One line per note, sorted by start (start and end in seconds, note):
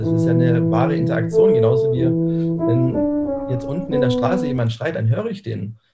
0.01 1.31 E3
1.31 1.96 A3
1.96 2.58 E3
2.58 2.91 E4
2.93 3.24 D4
3.24 3.90 C#4
3.91 4.56 B3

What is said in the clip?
Das ist ja eine wahre Interaktion, genauso wie wenn jetzt unten in der Straße jemand schreit, dann höre ich den.